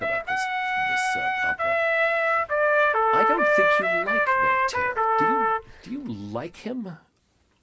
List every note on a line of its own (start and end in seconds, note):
0.00 0.23 E5
0.27 1.57 F#5
1.57 2.48 E5
2.49 2.94 D5
2.94 3.37 A4
3.37 3.82 D5
3.82 4.05 E5
4.06 4.26 D5
4.26 4.71 C5
4.73 4.95 B4
4.96 5.63 A4